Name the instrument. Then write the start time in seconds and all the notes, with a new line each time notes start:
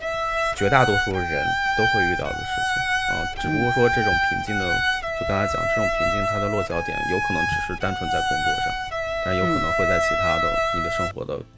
violin
0.00 E5
0.57 F#5
1.14 G5
2.24 F#5
3.36 G5
4.46 F#5
5.02 E5
6.71 G#5
7.80 F#5
8.90 E5